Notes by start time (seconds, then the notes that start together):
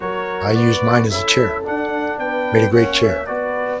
0.00 F#3 F#4 A#4 C#5
0.54 B3 B4 D5
1.09 C#4 E4 A4 E5
1.63 D4 F#5
2.18 B3 B4 G5
2.71 A#3 C#4 C#5 F#5
3.02 E5
3.25 B3 F#4 B4 D5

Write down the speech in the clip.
I used mine as a chair made a great chair.